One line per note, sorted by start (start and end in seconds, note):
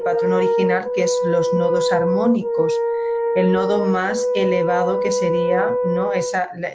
0.00 0.80 A#4
0.82 2.41 B4
2.41 4.01 A#4
4.04 6.40 B4